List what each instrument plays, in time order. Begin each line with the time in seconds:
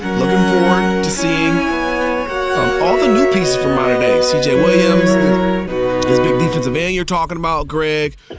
0.00 cello F#3, viola C#4, violin A#4 F#5
1.15 cello C#4, viola E4, violin C#5 G#5
1.70 cello B3
2.27 cello A#3, viola F#4, violin F#5
2.85 violin E5
3.39 cello B3, violin D#5
3.97 violin B4
4.54 cello F#3, viola E4, violin C#5
5.08 violin A#4
5.66 cello B2, viola D#4, violin F#4 B4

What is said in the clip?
Looking forward to seeing um, all the new pieces from Mater Dei. CJ Williams, the, this big defensive end you're talking about, Greg.